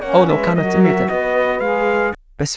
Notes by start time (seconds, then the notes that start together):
0.00 A#3 C#4 C#5 F#5
0.29 G#3 B4 E5
0.55 F#3 F#4 A#4 D#5
0.83 E5
1.08 B3 B4 D#5
1.59 G#3 G#4 F5